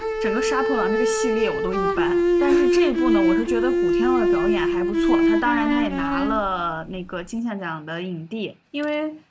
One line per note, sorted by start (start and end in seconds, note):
0.00 1.72 A4
1.72 1.95 G4
1.95 2.93 F4
2.94 3.44 E4
3.46 4.93 F4
4.93 5.42 E4
5.43 5.89 D4
5.89 6.39 C#4